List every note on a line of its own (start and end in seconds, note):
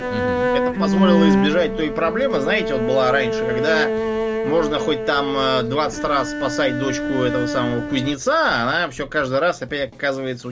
0.00 0.74 B3
0.75 1.49 G3
1.49 5.94 A3
5.94 8.14 D4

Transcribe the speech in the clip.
Угу. Это позволило избежать той проблемы, знаете, вот была раньше, когда можно хоть там 20 э, раз спасать дочку этого самого кузнеца, она все каждый раз опять оказывается у